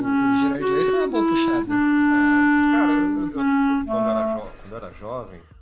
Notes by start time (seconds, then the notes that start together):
0.00 C#4
0.58 F#4
1.09 E4
1.66 D4
3.32 C#4
3.85 A3